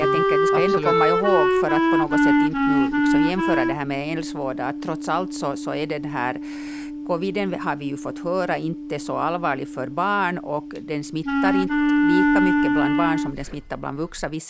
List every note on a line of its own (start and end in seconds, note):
0.00 0.82 G4
0.82 1.23 A4
1.23 1.64 F#4
1.65 2.07 E4
2.07 2.49 D4
2.50 2.90 C#4
2.90 3.31 D4
3.35 3.75 E4
3.75 11.24 D4
11.24 11.66 C#4
11.66 13.33 D4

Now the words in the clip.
Jag tänker att vi ska absolut. ändå komma ihåg, för att på något sätt inte nu liksom jämföra det här med eldsvåda, att trots allt så, så är den här Coviden har vi ju fått höra inte så allvarlig för barn och den smittar inte lika mycket bland barn som den smittar bland vuxna.